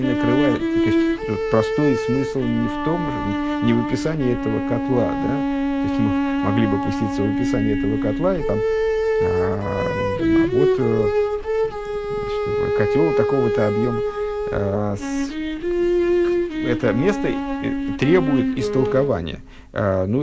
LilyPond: \new Staff \with { instrumentName = "viola" } { \time 4/4 \tempo 4 = 100 d'4 e'4 a'2 | d'2. cis'4~ | cis'1~ | cis'2 a'2 |
b'4 e'8 fis'8 gis'4 a'8 gis'8~ | gis'1~ | gis'4 cis'8 dis'8 f'4. dis'8 | cis'2 c'4 gis4 | }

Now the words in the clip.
накрывает, то есть простой смысл не в том, не в описании этого котла, да, то есть мы могли бы пуститься в описание этого котла и там, а, а вот э, значит, котел такого-то объема, а, с, это место требует истолкования, а, ну